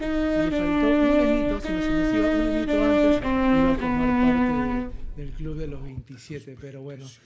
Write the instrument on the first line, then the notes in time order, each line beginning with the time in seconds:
viola
0.00 D#4
0.51 D4
1.64 D#4
2.67 D4
3.22 C4
3.80 B3